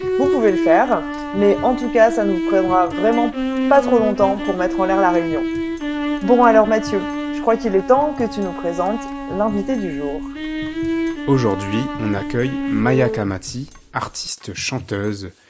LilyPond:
\new Staff \with { instrumentName = "viola" } { \time 4/4 \tempo 4 = 145 fis'4 e'4 d'2~ | d'4 e'2 d'4 | c'4 b4 c'8 d'8 e'4~ | e'2 d'4 cis'4 |
d'2 cis'2~ | cis'1~ | cis'4 dis'4 e'4 d'4~ | d'2 cis'4 a4 | }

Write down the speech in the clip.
Vous pouvez le faire. Mais en tout cas, ça nous prendra vraiment pas trop longtemps pour mettre en l'air la réunion. Bon, alors Mathieu, je crois qu'il est temps que tu nous présentes l'invité du jour. Aujourd'hui, on accueille Maya Kamati, artiste chanteuse,